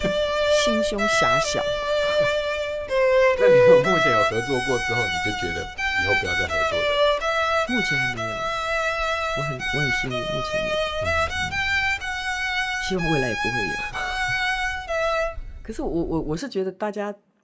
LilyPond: \new Staff \with { instrumentName = "violin" } { \time 4/4 \tempo 4 = 125 d''2 e''4 d''4~ | d''2 c''4 b'4 | e''4 fis''2. | g''4 fis''8 e''8 d''4 e''4 |
fis''4 e''2. | fis''4 dis''2 e''8 fis''8 | g''4 fis''2 gis''4~ | gis''4 fis''2 e''4 | }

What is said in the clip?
心胸狭小。那你有目前有合作过之后，你就觉得以后不要再合作的？目前还没有哎、我很我很幸运，目前没有，嗯，希望未来也不会有。可是我我我是觉得大家，